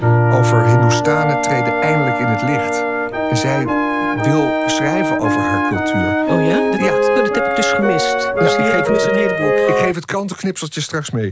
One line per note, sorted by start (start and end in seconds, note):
0.00 1.02 A#2
0.00 3.11 D4
0.00 1.04 F4
0.00 1.05 A#4
1.02 3.11 A#3
1.02 6.26 A#4
1.02 3.12 F5
3.11 3.63 D#4
3.11 3.65 D#4
3.11 3.64 G5
3.64 4.17 D4
3.64 4.16 F4
3.64 4.17 G#5
4.17 5.21 D#4
4.17 5.22 D#4
4.17 5.21 G5
5.21 5.73 D4
5.21 5.74 F4
5.21 5.72 G#5
5.72 6.78 D#4
5.72 6.26 D#4
5.72 6.24 F#5
6.26 6.78 C4
6.26 6.78 G#4
6.26 7.31 G#5
6.78 7.30 G#3
6.78 7.82 G#4
6.78 7.29 C5
7.29 7.81 C#4
7.29 9.37 C#5
7.29 7.82 F5
7.81 8.33 A#3
7.81 8.34 F#4
7.81 8.34 F#5
8.34 8.86 G#3
8.34 8.84 G#4
8.34 8.86 F5
8.84 9.38 F#3
8.84 9.36 A#4
8.84 9.91 D#5
9.38 9.91 G#3
9.38 9.66 G#4
9.38 9.91 C5
9.66 9.92 F#4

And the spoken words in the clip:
over Hindoestanen treden eindelijk in het licht. En zij wil schrijven over haar cultuur. Oh ja? Dat, ja. Oh, dat heb ik dus gemist. Nou, Zie ik, ik mis een heleboel. Ik geef het krantenknipseltje straks mee.